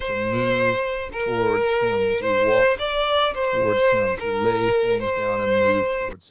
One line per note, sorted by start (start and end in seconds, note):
0.00 1.10 C5
1.12 2.21 A#4
2.21 2.77 C5
2.78 3.34 D5
3.34 4.17 C5
4.19 4.99 A#4
4.99 6.11 C5